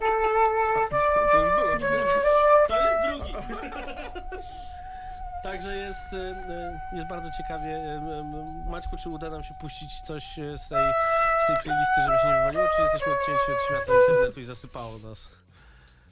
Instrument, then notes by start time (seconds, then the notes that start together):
flute
0.01 A4
0.90 D5
1.81 C#5
2.23 D5
2.69 E5
3.13 F#5
10.72 E5
11.68 F#5
12.07 E5
12.54 D#5
13.00 C#5
13.87 B4